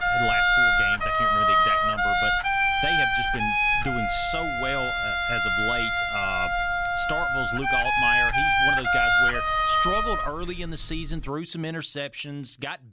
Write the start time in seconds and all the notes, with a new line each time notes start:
0.00 F5
1.00 D#5
1.96 F5
2.43 G5
3.38 G#5
3.85 F5
7.61 G5
7.84 G#5
8.32 G5
8.84 F5
9.32 D#5